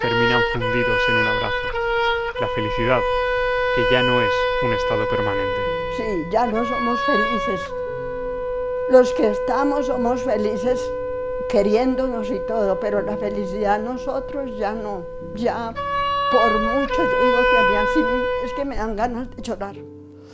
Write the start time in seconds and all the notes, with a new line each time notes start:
0.00 A#4
0.60 B4
1.73 A#4
2.34 B4
6.53 C#5
7.68 B4
15.75 C#5
16.89 B4